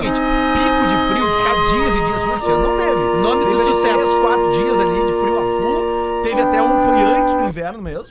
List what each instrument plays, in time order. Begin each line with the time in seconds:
0.00 bassoon C4, clarinet D#4, oboe D#5, flute G#5
1.18 bassoon G#3, clarinet G#4, flute C6
1.79 flute A#5
2.40 bassoon A#3, clarinet F4, oboe D5
6.29 bassoon B3, clarinet D4, flute G5